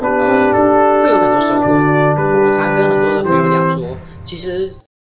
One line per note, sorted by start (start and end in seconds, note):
0.00 0.26 B3
0.00 3.24 D4
0.00 1.09 G4
0.00 0.53 B4
0.26 0.53 C4
0.53 1.63 D4
0.53 1.61 A4
1.09 1.35 F#4
1.35 1.62 E4
1.61 2.17 D3
1.61 2.16 F#4
1.61 2.15 D5
2.16 3.24 G3
2.16 3.78 G4
2.16 3.24 B4
3.24 3.78 E3
3.24 3.81 C4
3.24 3.78 C5